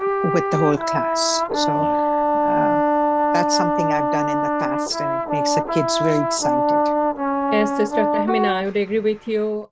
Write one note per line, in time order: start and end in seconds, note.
0.00 0.75 G4
0.75 1.50 E4
1.52 4.90 D4
4.90 5.27 E4
5.27 5.65 D4
5.67 6.40 E4
6.40 7.15 D4
7.15 7.90 C#4
7.90 8.27 D4
8.27 8.64 F#4